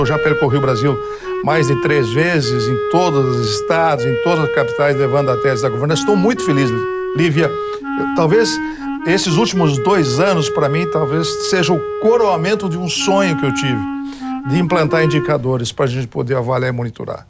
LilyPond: \new Staff \with { instrumentName = "clarinet" } { \time 4/4 \tempo 4 = 125 ais'4 gis'4. fis'8 f'4~ | f'4 gis'2.~ | gis'16 ais'2 gis'4.~ gis'16~ | gis'16 cis'4 fis'2 gis'8.~ |
gis'16 cis'4 dis'4 cis'8 dis'8 f'8 g'16~ | g'16 gis'2.~ gis'8.~ | gis'2. cis'4~ | cis'4. c'8 cis'8 dis'8 f'4 | }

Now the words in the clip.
Eu já percorri o Brasil mais de três vezes, em todos os estados, em todas as capitais, levando a tese da governança. Estou muito feliz, Lívia. Eu, talvez esses últimos dois anos, para mim, talvez seja o coroamento de um sonho que eu tive de implantar indicadores para a gente poder avaliar e monitorar.